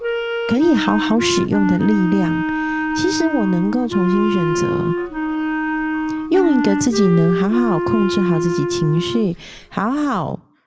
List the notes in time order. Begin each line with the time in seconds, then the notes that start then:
0.00 A#4
0.57 D#4
1.16 F4
1.48 D4
1.78 D#4
3.89 F4
5.09 D#4
6.29 D4
6.89 G4
7.49 F4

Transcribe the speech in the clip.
可以好好使用的力量。其实我能够重新选择，用一个自己能好好控制好自己情绪、好好